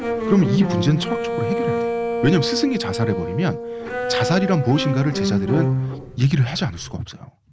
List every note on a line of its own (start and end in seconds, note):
0.00 0.19 A#3
0.19 0.39 A3
0.42 0.62 G3
0.62 1.01 F3
1.01 3.87 A#3
3.88 4.70 B3
4.71 5.11 C4
5.11 5.50 G3
5.50 5.91 C3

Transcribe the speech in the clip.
그러면 이 문제는 철학적으로 해결해야 돼. 왜냐하면 스승이 자살해 버리면 자살이란 무엇인가를 제자들은 얘기를 하지 않을 수가 없어요.